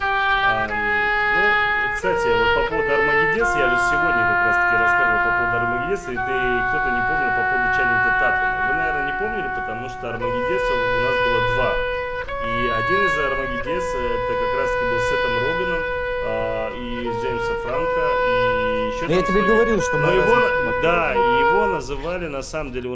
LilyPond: \new Staff \with { instrumentName = "oboe" } { \time 4/4 \tempo 4 = 88 g'4 gis'2 ais'4 | a'4 f'2.~ | f'4 fis'2.~ | fis'2. b'4~ |
b'2 cis''2 | b'1~ | b'4 ais'4 b'2 | cis''4 b'2 ais'4 | }